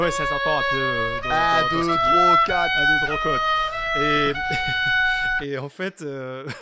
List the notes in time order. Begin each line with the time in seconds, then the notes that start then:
0.00 C#5
1.21 D#5
1.87 E5
2.48 F#5
3.10 D#5
3.71 E5
4.33 F#5